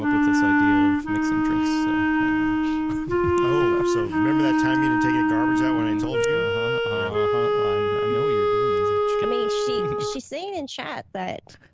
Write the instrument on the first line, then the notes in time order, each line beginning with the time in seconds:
clarinet
0.00 D4
1.03 D#4
3.07 F4
4.08 D#4
6.10 A#4
7.11 G#4